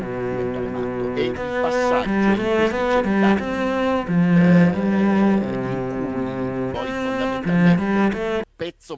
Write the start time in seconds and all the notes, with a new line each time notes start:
0.00 B2
1.36 B3
2.05 G3
2.37 A3
2.70 B3
3.04 G3
3.39 C4
4.07 F3
4.74 G3
5.41 C3
6.75 C4
7.44 F3
7.78 G3
8.13 A3